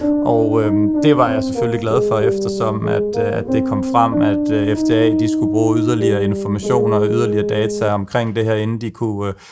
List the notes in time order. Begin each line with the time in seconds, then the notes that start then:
0.00 D4
0.62 D#4
0.94 D4
1.25 C4
1.55 A#3
1.89 G#3
2.19 G3
2.82 G#3
3.13 A#3
3.48 C4
4.11 D4
4.73 D#4
5.99 G3
6.62 G#3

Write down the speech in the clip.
og øhm, det var jeg selvfølgelig glad for, eftersom at, at det kom frem, at FDA de skulle bruge yderligere informationer og yderligere data omkring det her, inden de kunne,